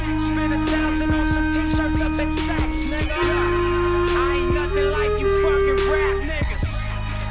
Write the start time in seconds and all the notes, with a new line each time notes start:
0.00 D#4
3.16 F4
4.70 G4
4.93 G#4
5.20 G4